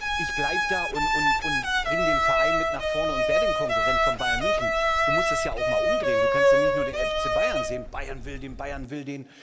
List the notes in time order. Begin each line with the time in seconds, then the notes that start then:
0.00 G#5
0.94 A5
1.41 G#5
1.63 F#5
1.84 E5
2.79 D#5
3.69 E5
4.19 F#5
4.40 D#5
4.60 E5
5.57 D#5
6.03 C#5
6.92 D#5